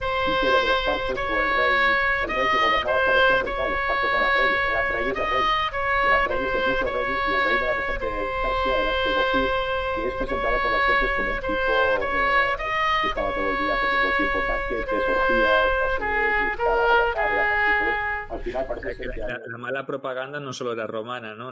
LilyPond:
\new Staff \with { instrumentName = "oboe" } { \time 4/4 \tempo 4 = 105 c''2 cis''2 | dis''4 c''4 cis''2~ | cis''4 dis''4 cis''4 c''4 | cis''2 c''2~ |
c''2 cis''2 | c''4 cis''4 dis''4 cis''4~ | cis''2 c''2 | gis'4 ais'4 gis'2 | }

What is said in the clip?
títere de los partos, o el rey, el rey que gobernaba esta región, porque claro, los partos no eran reyes, eran reyes de reyes, y eran reyes de muchos reyes, y el rey de la región de Persia era este Gofir, que es presentado por las fuentes como un tipo eh, que estaba todo el día perdiendo tiempo en banquetes, orgías, no se dedicaba a gobernar realmente. Entonces, al final parece ser que... La, la, mala propaganda no solo era romana, ¿no?